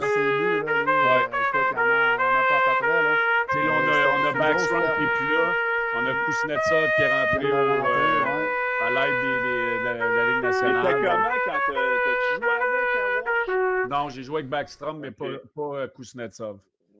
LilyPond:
\new Staff \with { instrumentName = "trumpet" } { \time 4/4 \tempo 4 = 138 gis'4. ais'8 c''4 cis''8 c''8 | ais'4 c''4. ais'4. | c''2 ais'2~ | ais'2. dis''4~ |
dis''4 gis'4 cis''4 b'4~ | b'2. ais'4 | fis'4 gis'8 a'8 b'8 cis''8 b'4~ | b'8 ais'8 b'4. ais'8 fis'4 | }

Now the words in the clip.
sur ses buts, là, lui? Euh, écoute, il n'y en, en, a pas à peu près. Là. là on, a, on a Backstrom qui n'est plus là. On a Kuznetsov qui est rentré, au, ouais. à l'aide des, des, de, la, de, la, Ligue nationale. C'était comment quand tu joué avec à Wash? Non, j'ai joué avec Backstrom, mais pas, pas Kuznetsov